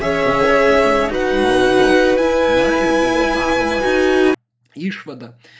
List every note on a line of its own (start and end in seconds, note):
0.00 1.08 C#4
0.00 1.10 G#4
0.00 1.11 C#5
0.00 1.09 E5
1.08 2.17 D#4
1.08 2.19 F#4
1.08 4.35 B4
1.08 2.17 F#5
2.17 3.80 E4
2.17 3.81 E4
2.17 4.35 G#5
3.81 4.35 D#4
3.81 4.35 F#4